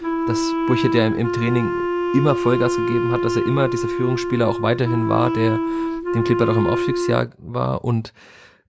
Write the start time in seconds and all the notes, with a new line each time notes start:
0.00 E4
1.21 F4
4.82 E4
6.02 F4